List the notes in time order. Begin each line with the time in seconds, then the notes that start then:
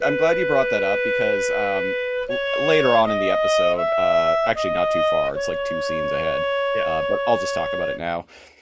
0.00 B4
2.28 C#5
3.04 D#5
3.75 E5
4.54 D#5
5.34 C#5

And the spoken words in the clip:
I'm glad you brought that up because um, later on in the episode, uh, actually not too far. It's like two scenes ahead. Yeah. Uh, but I'll just talk about it now.